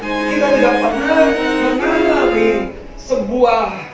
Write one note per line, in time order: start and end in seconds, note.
0.00 0.90 G#3
0.00 0.91 D#4
0.00 0.92 C5
0.00 0.90 G#5
0.90 1.36 A#3
0.90 1.35 C#4
0.90 1.79 A#4
0.90 1.80 F#5
1.35 1.77 C4
1.35 1.78 D#4
1.77 2.22 C#4
1.77 2.67 F4
1.77 2.68 G#4
1.77 2.70 F5
2.26 2.71 C4